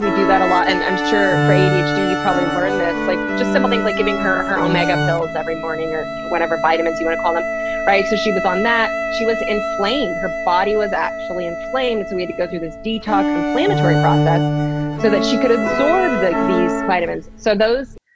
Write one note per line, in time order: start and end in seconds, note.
0.00 0.66 C#4
0.00 0.62 E4
0.00 2.62 A4
0.00 0.63 E5
0.62 3.88 D4
0.62 1.31 D4
0.62 3.24 F#5
1.31 1.95 D3
1.95 2.28 D4
2.28 2.60 C#4
2.62 2.93 B3
2.62 3.90 B4
2.93 3.25 A3
3.25 4.23 G3
3.25 4.55 E5
3.90 4.54 C#4
3.90 15.64 A4
4.24 4.56 F#3
4.54 4.90 E3
4.54 5.20 D4
4.54 5.20 F#5
4.90 5.21 D3
5.20 13.03 A3
5.20 13.02 C#4
5.20 13.04 E5
13.05 13.67 D4
13.05 15.00 D4
13.05 14.98 F#5
13.67 14.98 D3
14.98 15.63 A3
14.98 15.65 C#4
14.98 16.94 E5
15.64 16.32 G#3
15.64 16.29 B3
15.64 16.29 B4
16.29 16.98 A3
16.29 16.95 C#4
16.29 16.96 A4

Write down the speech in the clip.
We do that a lot. And I'm sure for ADHD, you probably learned this, like just simple things like giving her her omega pills every morning or whatever vitamins you want to call them. Right. So she was on that. She was inflamed. Her body was actually inflamed. So we had to go through this detox inflammatory process so that she could absorb the, these vitamins. So those